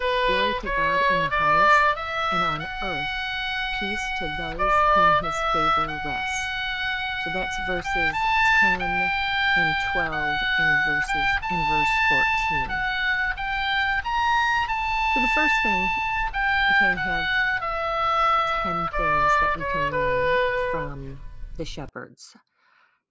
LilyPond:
\new Staff \with { instrumentName = "oboe" } { \time 4/4 \tempo 4 = 92 b'4 cis''4 d''4 e''4 | fis''2. d''4 | e''4 fis''2. | g''8 a''4 g''2 fis''8~ |
fis''4 g''8 a''2 fis''8~ | fis''8 g''4 ais''4 a''4.~ | a''4 g''4 fis''4 e''4~ | e''4 d''4 cis''8 b'4. | }